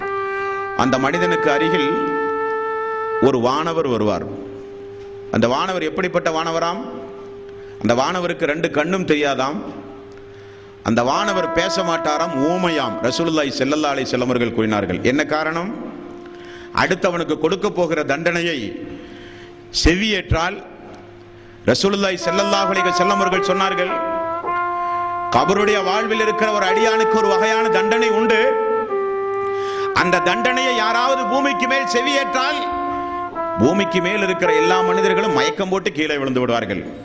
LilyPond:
\new Staff \with { instrumentName = "trombone" } { \time 4/4 \tempo 4 = 54 g'4 a'2 g'4~ | g'1~ | g'2 e'2 | f'1~ |
f'1 | e'8 f'8 g'8 e'8 f'4 g'8 f'8 | a'2 g'4 f'4~ | f'2 e'4 a'4 | }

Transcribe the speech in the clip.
அந்த மனிதனுக்கு அருகில் ஒரு வானவர் வருவார். அந்த வானவர் எப்படிப்பட்ட வானவராம்? அந்த வானவருக்கு ரெண்டு கண்ணும் தெரியாதாம்? அந்த வானவர் பேச மாட்டாராம் ஊமையாம் ரசூலுல்லாய் செல்லல்லா அலை செல்லமர்கள் கூறினார்கள். என்ன காரணம்? அடுத்தவனுக்கு கொடுக்க போகிற தண்டனையை செவியேற்றால் ரசூலுல்லாய் ஸல்லல்லாஹு செல்லமர்கள் சொன்னார்கள் கபருடைய வாழ்வில் இருக்கிற ஒரு அடியானுக்கு ஒரு வகையான தண்டனை உண்டு. அந்த தண்டனையை யாராவது பூமிக்கு மேல் செவியேற்றால் பூமிக்கு மேல் இருக்கிற எல்லா மனிதர்களும் மயக்கம் போட்டு கீழே விழுந்து விடுவார்கள்.